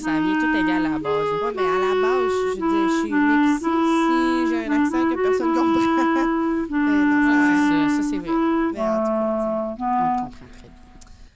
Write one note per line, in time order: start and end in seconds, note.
0.00 1.01 D#4
1.01 1.52 G#4
1.54 2.56 F#4
2.57 3.07 E4
3.07 3.59 D4
3.60 4.62 E4
4.64 4.89 D4
4.89 5.14 E4
5.14 5.39 F#4
5.39 6.67 E4
6.68 8.22 D4
8.23 8.73 E4
8.73 9.76 A3
9.76 10.28 B3